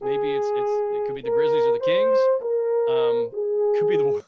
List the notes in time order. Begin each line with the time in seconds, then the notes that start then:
0.01 G#4
1.23 A#4
1.80 C5
2.41 A#4
3.32 G#4